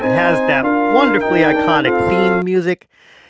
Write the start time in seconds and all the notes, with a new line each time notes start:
0.00 C4 D#4 C5 G#5
0.61 D4 F4 A#4 F5
1.20 D#4 G5
1.27 D#4
1.53 D4
1.83 C4 F4 A4 F5